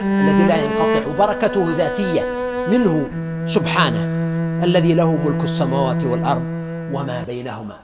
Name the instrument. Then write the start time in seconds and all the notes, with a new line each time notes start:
cello
0.00 G3
0.51 A3
1.03 B3
3.10 E3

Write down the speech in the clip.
الذي لا ينقطع وبركته ذاتية منه سبحانه. الذي له ملك السماوات والأرض وما بينهما.